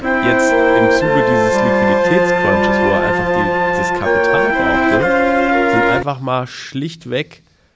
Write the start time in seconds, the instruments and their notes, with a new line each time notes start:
0.00 bassoon C4, cello E4, violin C5, trumpet G5
0.49 bassoon A#3
1.01 bassoon A3, cello F4, trumpet A5
1.51 bassoon G3
2.02 bassoon F3
2.49 bassoon G3
3.02 bassoon F3
4.01 bassoon A#3, violin C#5, trumpet G5
4.49 cello E4, violin C5
4.56 bassoon C4
5.00 bassoon C#4, cello F4, trumpet F5
5.51 violin A#4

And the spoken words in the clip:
jetzt im Zuge dieses Liquiditätscrunches, wo er einfach die, das Kapital brauchte, sind einfach mal schlichtweg